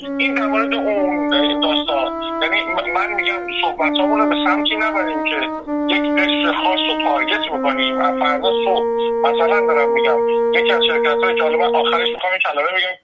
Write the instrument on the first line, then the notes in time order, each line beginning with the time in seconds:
bassoon
0.00 C#4
0.94 D4
1.85 E4
2.81 F4
3.78 D4
4.68 D#4
5.65 D4
6.55 D#4
7.50 C4
8.41 A#3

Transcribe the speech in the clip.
این در مورد اون داستان یعنی من میگم صحبت رو به سمتی نبریم که یک قشر خاص رو target بکنیم. از فردا صبح مثلا دارم میگم یکی از شرکت هایی که حالا من آخرش می‌خوام این کلمه بگم